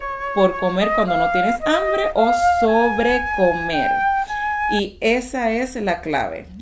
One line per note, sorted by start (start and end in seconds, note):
0.00 0.79 C#5
0.79 1.05 D#5
1.06 1.59 F5
1.59 2.12 D#5
2.14 2.66 F5
2.66 3.72 G#5
3.72 4.25 G5
4.28 4.79 G#5